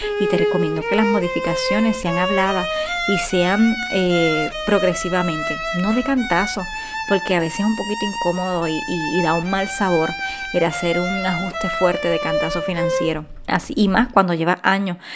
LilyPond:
\new Staff \with { instrumentName = "violin" } { \time 4/4 \tempo 4 = 146 gis'2 ais'4 c''4~ | c''4 cis''4 dis''4 f''4 | fis''2 f''4 dis''4 | e''2. fis''4 |
a''2 ais''2~ | ais''4 a''2 g''4~ | g''2 f''2 | e''4 d''2 c''4 | }